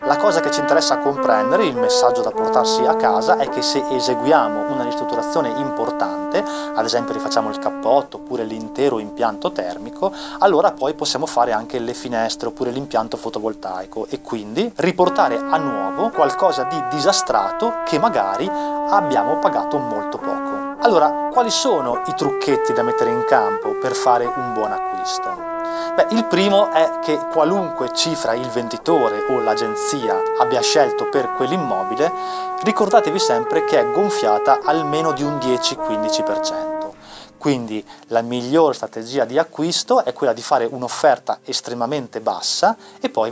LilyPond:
\new Staff \with { instrumentName = "trombone" } { \time 4/4 \tempo 4 = 52 d'4 c'8 b8 a4 d'4~ | d'2 cis'4 d'4~ | d'1~ | d'4 cis'4 fis'4 e'4 |
d'4. cis'8 d'8 e'8 fis'16 g'16 a'8~ | a'8 g'8 fis'4 e'2~ | e'4 gis'4 a'8 gis'8 fis'4~ | fis'8 gis'16 a'16 gis'4 fis'8 e'8 dis'4 | }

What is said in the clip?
La cosa che ci interessa comprendere, il messaggio da portarsi a casa, è che se eseguiamo una ristrutturazione importante, ad esempio rifacciamo il cappotto oppure l'intero impianto termico, allora poi possiamo fare anche le finestre oppure l'impianto fotovoltaico e quindi riportare a nuovo qualcosa di disastrato che magari abbiamo pagato molto poco. Allora, quali sono i trucchetti da mettere in campo per fare un buon acquisto? Beh, il primo è che qualunque cifra il venditore o l'agenzia abbia scelto per quell'immobile, ricordatevi sempre che è gonfiata almeno di un 10-15%. Quindi la migliore strategia di acquisto è quella di fare un'offerta estremamente bassa e poi